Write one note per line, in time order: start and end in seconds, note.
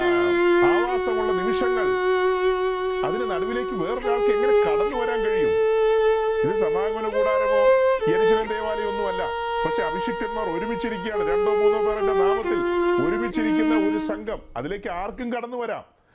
0.00 0.88 F4
0.88 3.99 F#4
4.02 4.91 G#4
4.92 7.12 A4
7.12 8.00 C5
8.00 8.44 A4
8.45 11.11 A#4
11.11 11.98 G#4
11.98 12.43 G4
12.43 13.32 F4
13.32 14.21 D#4